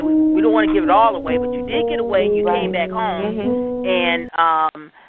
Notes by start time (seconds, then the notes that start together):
0.00 D#4
0.84 C#4
1.27 B3
1.71 A#3
2.17 G#3
2.58 F#3
3.43 B3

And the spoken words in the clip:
We, we don't want to give it all away, but you did get away and you Right. came back home hmm and um